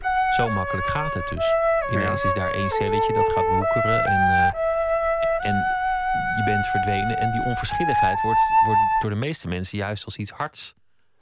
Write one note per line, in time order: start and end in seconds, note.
0.02 0.45 F#5
0.45 1.35 C#5
1.36 1.81 E5
1.81 2.71 C#5
2.71 3.61 A4
3.61 4.06 E5
4.06 4.51 G5
4.53 5.39 E5
5.39 7.64 F#5
7.68 8.13 G#5
8.13 9.03 A5